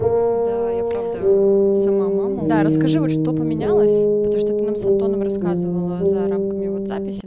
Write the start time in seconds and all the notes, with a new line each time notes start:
0.00 A#3
1.21 G3
2.37 D#3
3.61 G#3
4.81 G3
5.41 F3
5.99 G3